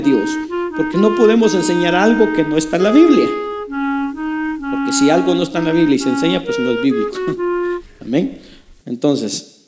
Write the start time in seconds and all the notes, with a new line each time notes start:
0.00 D#4
0.48 F4
0.70 D#4
0.92 F4
1.38 D#4
2.76 G#4
3.67 C#4
4.12 D#4
4.58 C#4
5.50 D#4
5.95 C#4
6.44 A#4
6.87 G#4
7.12 F#4
7.34 F4